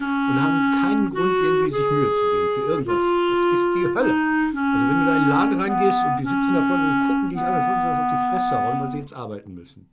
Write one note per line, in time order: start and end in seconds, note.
0.00 1.12 C#4
1.12 1.69 F#4
1.70 2.83 G#4
2.85 3.98 F4
3.98 4.52 D#4
4.52 5.64 C#4
5.64 6.21 B3
6.22 7.32 C#4
7.32 9.02 B3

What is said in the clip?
und haben keinen Grund, irgendwie sich Mühe zu geben für irgendwas. Das ist die Hölle. Also wenn du da in den Laden reingehst und die sitzen da vorne und gucken dich an, als wollten sie das auf die Fresse hauen, weil sie jetzt arbeiten müssen.